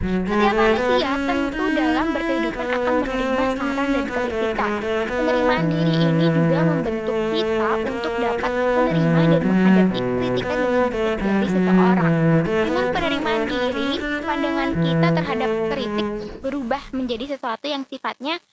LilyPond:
\new Staff \with { instrumentName = "cello" } { \time 4/4 \tempo 4 = 118 fis8 gis8 a8 b8 cis'4 dis'4 | e'4 b4 c'4 cis'4 | b8 a8 gis8 a8 b4 e4~ | e4. a2 ais8~ |
ais8 b4 e4 fis4 b,8~ | b,8 b4 a8 g8 fis4 e8~ | e8 a8 b8 cis'8 a8 b8 cis'8 d'8 | e'4 e4 a4 gis4 | }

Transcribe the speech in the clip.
Setiap manusia tentu dalam berkehidupan akan menerima saran dan kritikan. Penerimaan diri ini juga membentuk kita untuk dapat menerima dan menghadapi kritikan dengan baik dari seseorang. Dengan penerimaan diri, pandangan kita terhadap kritik berubah menjadi sesuatu yang sifatnya